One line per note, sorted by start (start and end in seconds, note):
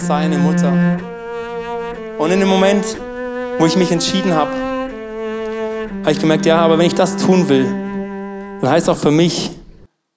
0.00 0.98 F3
0.99 1.95 A#3
1.95 2.93 A3
2.97 3.94 B3
3.94 4.90 C4
4.90 5.88 A3
5.89 8.84 G3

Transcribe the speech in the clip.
sei eine Mutter. Und in dem Moment, wo ich mich entschieden habe, habe ich gemerkt, ja, aber wenn ich das tun will, dann heißt auch für mich,